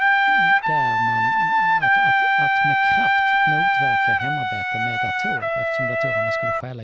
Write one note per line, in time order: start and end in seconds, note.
0.00 0.60 G5
0.62 1.81 A5
1.81 4.19 G5
4.19 5.39 F#5
5.41 6.61 E5